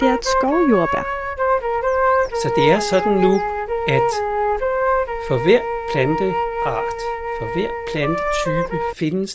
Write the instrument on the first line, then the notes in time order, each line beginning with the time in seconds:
flute
0.00 A#4
0.24 C5
0.50 C#5
1.37 C5
1.61 A#4
1.82 C5
2.31 A#4
2.75 G#4
3.67 A#4
4.12 G#4
4.60 C5
5.06 A#4
8.01 D5
8.44 C5
8.69 A#4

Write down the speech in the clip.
det er et skovjordbær. Så det er sådan nu, at for hver planteart, for hver plantetype findes